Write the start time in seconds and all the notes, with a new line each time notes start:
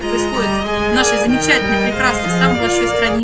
0.00 G#3 F4 D#5 A#5
0.34 G3 G4
0.62 G#3 G#4 G#5
0.94 A#3 D5
1.26 D#3 A#4 D#5 G5
1.60 G3
1.91 G#3 C5 F5
2.25 F3 G#4
2.54 A#3 F4 D5
2.92 A#4
3.05 G#4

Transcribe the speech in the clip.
происходит в нашей замечательной, прекрасной, самой большой стране